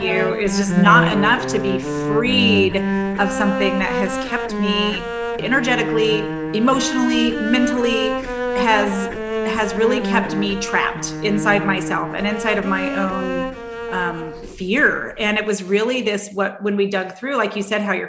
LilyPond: \new Staff \with { instrumentName = "cello" } { \time 4/4 \tempo 4 = 133 a4 g8 f8 e8 d8 c4 | d4 g,4 g4 c'4~ | c'8 b8 c'8 ais8 gis4 ais4 | dis2. dis'4~ |
dis'16 d'4 c'4 b4 c'8 ais16~ | ais16 a4 ais8 gis8 g8 dis8 ais8.~ | ais16 dis2~ dis8. ais4 | cis'4 c'4 ais2 | }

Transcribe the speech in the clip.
you is just not enough to be freed of something that has kept me energetically, emotionally, mentally has has really kept me trapped inside myself and inside of my own um, fear. And it was really this what when we dug through, like you said, how your